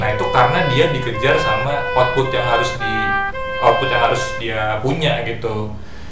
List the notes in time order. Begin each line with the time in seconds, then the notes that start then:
0.00 B4
1.12 C5
1.68 B4
2.23 C5
2.78 G4
3.33 C5